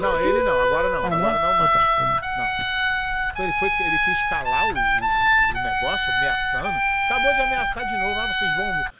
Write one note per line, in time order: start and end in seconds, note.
0.00 1.10 B4
1.10 2.21 E5
2.21 3.32 F#5
3.35 4.44 G#5
4.44 4.72 A5
4.74 5.01 G5
5.01 5.54 A5
5.54 6.63 F#5
6.63 7.74 G5
7.78 8.89 F#5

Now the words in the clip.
Não, aqui. ele não. Agora não. Ah, não? agora não Então mais. tá, então não. Não. Ele, foi, ele quis calar o, o, o negócio, ameaçando. Acabou de ameaçar de novo. Ah, vocês vão.